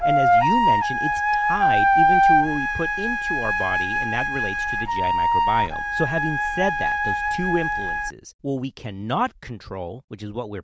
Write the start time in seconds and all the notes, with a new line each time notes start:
0.00 F5
0.40 A#5
0.81 G#5
1.61 G5
2.42 G#5
4.85 A#5
5.70 G#5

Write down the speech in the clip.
And as you mentioned, it's tied even to what we put into our body, and that relates to the GI microbiome. So, having said that, those two influences, what we cannot control, which is what we're